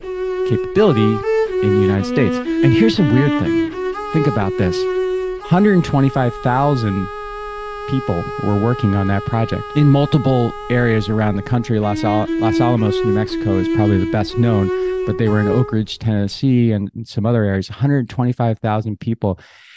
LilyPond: \new Staff \with { instrumentName = "viola" } { \time 4/4 \tempo 4 = 122 fis'4. g'4 a'8 fis'4 | b4 e'4 d'4 e'8 fis'8 | gis'4 fis'2 gis'4~ | gis'1~ |
gis'1~ | gis'1 | dis'4 e'4 fis'4 e'4~ | e'4 fis'2 gis'4 | }